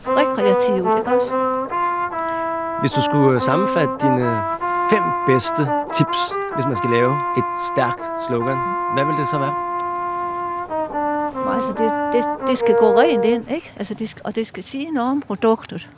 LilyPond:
\new Staff \with { instrumentName = "trombone" } { \time 4/4 \tempo 4 = 143 c'4 b4 a8 b8 c'4 | f'4 e'2 d'4 | c'4. d'8 e'4 f'4~ | f'4 e'8 d'8 e'8 f'8 g'8 e'8 |
f'2. e'4 | f'1~ | f'4. dis'8 d'4 c'4 | d'4. c'8 ais2 | }